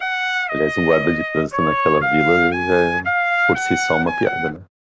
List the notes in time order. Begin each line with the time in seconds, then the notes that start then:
0.00 F#5
0.48 D#5
1.51 C#5
2.01 F5
2.51 G#5
3.04 F5
3.54 F#5
4.06 G#5
4.25 F#5